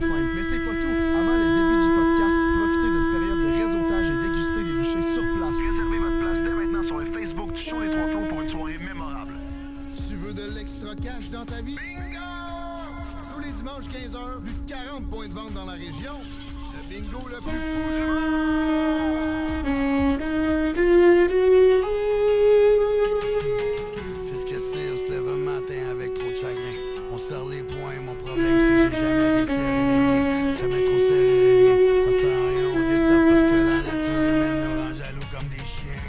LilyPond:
\new Staff \with { instrumentName = "viola" } { \time 4/4 \tempo 4 = 55 e'1~ | e'2. dis'4 | cis'1~ | cis'1 |
dis'2 cis'8 dis'8 f'8 fis'8 | gis'2 fis'2~ | fis'2 e'8 dis'8 cis'4 | fis'2 e'4 dis'4 | }